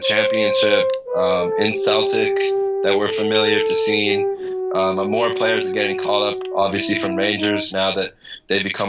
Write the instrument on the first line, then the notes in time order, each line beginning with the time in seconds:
horn
0.00 C5
1.05 B4
1.38 A4
1.70 G4
3.04 A4
4.03 G4
4.36 F#4
6.69 E4
7.36 D#4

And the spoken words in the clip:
Championship, um, in Celtic that we're familiar to seeing. Um, more players are getting called up, obviously, from Rangers now that they become